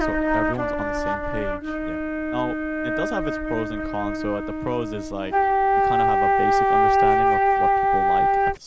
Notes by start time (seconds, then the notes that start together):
0.00 D#4
0.56 D4
1.59 D#4
5.32 G4